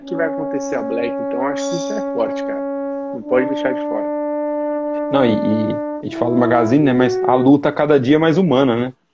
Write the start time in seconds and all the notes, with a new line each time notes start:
0.00 C#4
3.20 D4
6.07 E4
6.77 F#4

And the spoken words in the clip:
que vai acontecer a Black. Então, acho que isso é forte, cara. Não pode deixar de fora. Não, e, e a gente fala do Magazine, né? Mas a luta cada dia é mais humana, né?